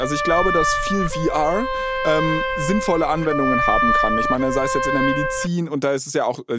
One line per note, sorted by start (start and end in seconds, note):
0.00 1.09 D5
1.10 3.28 C5
3.28 4.37 D5
4.38 5.47 C5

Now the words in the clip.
Also ich glaube, dass viel VR ähm, sinnvolle Anwendungen haben kann. Ich meine, sei es jetzt in der Medizin und da ist es ja auch äh,